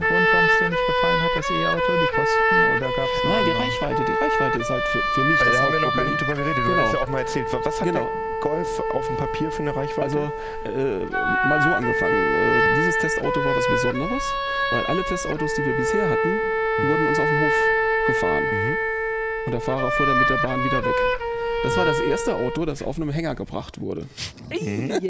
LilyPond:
\new Staff \with { instrumentName = "oboe" } { \time 4/4 \tempo 4 = 85 a'4 b'4 cis''8 b'8 a'4 | b'4. a'4 d''4.~ | d''4 cis''4 a'2~ | a'2.~ a'8. fis'16~ |
fis'8. a'2 b'4 cis''16~ | cis''4.~ cis''16 a'2~ a'16~ | a'1 | d''4 cis''8 b'8 ais'2 | }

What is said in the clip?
Grund, warum es dir nicht gefallen hat, das E-Auto, die Kosten? Oder gab es noch Nein, die andere? Reichweite, die Reichweite ist halt für, für mich Also das da haben wir noch gar nicht drüber geredet. Du Genau. hattest ja auch mal erzählt. Was hat Genau. der Golf auf dem Papier für eine Reichweite? Also äh, mal so angefangen. Äh, dieses Testauto war was Besonderes, weil alle Testautos, die wir bisher hatten, Mhm. wurden uns auf den Hof gefahren. Und der Fahrer fuhr dann mit der Bahn wieder weg. Das war das erste Auto, das auf einem Hänger gebracht wurde.